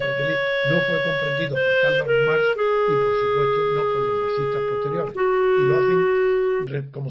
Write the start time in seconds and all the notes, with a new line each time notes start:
0.00 C#5
1.52 C5
2.05 A#4
2.55 G#4
5.14 F#4